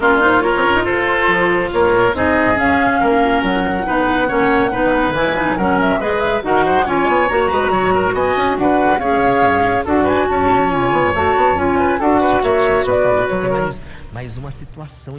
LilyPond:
<<
  \new Staff \with { instrumentName = "flute" } { \time 4/4 \tempo 4 = 140 ais'8 c''8 cis''4 c''2 | cis''4 dis''4 f''2 | fis''1 | gis''4 fis''8 e''8 dis''8 e''8 fis''4 |
gis''4 ais''2 gis''4 | fis''4 f''2 fis''8 gis''8 | a''4 gis''4 a''4 gis''4 | fis''4 e''4 d''4 cis''4 | }
  \new Staff \with { instrumentName = "oboe" } { \time 4/4 f'4 ais'4 a'2 | ais'4 gis'2 ais'4~ | ais'4 b'4 cis''4 b'4~ | b'4 ais'4 b'4 ais'8 c''8 |
cis''4. b'8 cis''8 ais'8 dis''4 | b'4 cis''2 a'8 b'8 | cis''2.~ cis''8 b'8 | a'8 b'8 cis''4 b'4. ais'8 | }
  \new Staff \with { instrumentName = "clarinet" } { \time 4/4 cis'8 dis'8 f'2.~ | f'4 dis'4 cis'2~ | cis'4 dis'4 cis'4 dis'4 | e'8 dis'8 cis'4 gis'4 fis'4 |
f'4 fis'2.~ | fis'4 gis'2 fis'4~ | fis'4 f'4 fis'4 f'4 | fis'1 | }
  \new Staff \with { instrumentName = "bassoon" } { \time 4/4 ais4~ ais16 c'16 cis'16 dis'16 f'4 f4 | ais4 c'4 cis'4 ais4 | fis4 b4 ais4 b4 | e4 fis4 gis4 dis'4 |
cis'8 b8 ais8 gis8 fis4 b8 cis'8 | d'4 cis'2 d'4 | cis'4. b8 a8 b8 cis'4 | d'4 ais4 b4 fis4 | }
>>